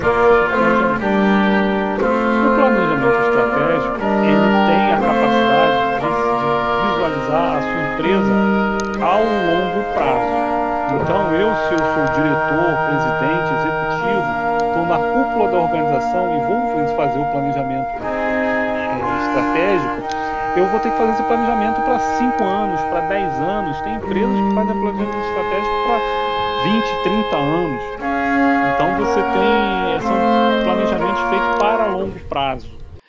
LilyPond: <<
  \new Staff \with { instrumentName = "flute" } { \time 4/4 \tempo 4 = 60 d''8 c''8 ais'4 c''4 d''4 | dis''8 g''8 f''4 d''4 dis''4~ | dis''4 f''2 g''4~ | g''2 f''2~ |
f''2 gis''2 | g''1 | ais''4 gis''2. | f''4 fis''4 f''8 dis''8 cis''4 | }
  \new Staff \with { instrumentName = "oboe" } { \time 4/4 f'4 g'4 f'2 | ais'4 c''4 ais'4. gis'8 | ais'4 c''4 ais'2~ | ais'1~ |
ais'2 gis'4 ais'4~ | ais'1~ | ais'4 c''2. | gis'4 ais'4 c''4 ais'4 | }
  \new Staff \with { instrumentName = "trombone" } { \time 4/4 ais8 c'8 d'4 c'4 ais8 c'8 | d'4 c'4 f'4 dis'4~ | dis'2 d'4 dis'4~ | dis'2 d'2~ |
d'2 dis'4 f'4 | dis'1~ | dis'1 | cis'2 c'4 f'4 | }
  \new Staff \with { instrumentName = "double bass" } { \time 4/4 ais8 a8 g4 a4 ais4 | g4 a4 ais4 c'4 | g4 gis4 ais4 dis4~ | dis2 ais2~ |
ais2 c'4 d'4 | dis'1 | g4 gis2. | cis'4 ais4 a4 ais4 | }
>>